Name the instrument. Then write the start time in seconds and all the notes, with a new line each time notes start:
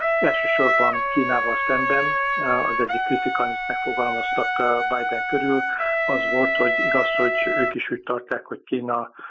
trumpet
0.00 E5
0.92 C#5
2.88 F#5
5.78 E5